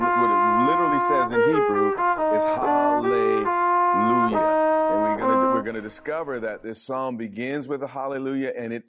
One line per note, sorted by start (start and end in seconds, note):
0.00 1.29 F4
1.32 1.53 A#4
1.53 1.74 G#4
1.74 1.96 G4
1.97 2.17 F4
2.17 2.60 D#4
2.65 3.03 D4
3.03 3.45 G4
3.45 4.31 F4
4.33 5.20 D#4
5.21 5.64 C4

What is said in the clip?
what it literally says in Hebrew is hallelujah. And we're gonna, we're gonna discover that this psalm begins with a hallelujah and it